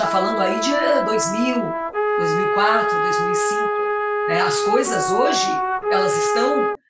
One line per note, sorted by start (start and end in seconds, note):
0.02 1.94 E4
1.94 4.84 G#4
4.84 5.81 F#4
5.82 6.75 G#4